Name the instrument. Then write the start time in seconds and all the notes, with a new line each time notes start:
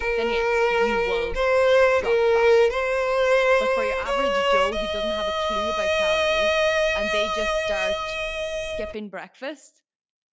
violin
0.00 A#4
1.35 C5
2.04 A#4
2.70 C5
4.05 C#5
4.72 D#5